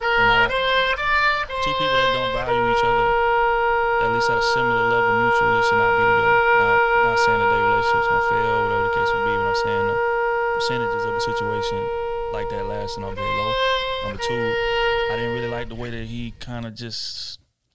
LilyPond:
\new Staff \with { instrumentName = "oboe" } { \time 4/4 \tempo 4 = 123 ais'4 c''4 d''4 c''4~ | c''4 ais'2.~ | ais'1~ | ais'1~ |
ais'1~ | ais'1~ | ais'2. c''4~ | c''4 ais'2. | }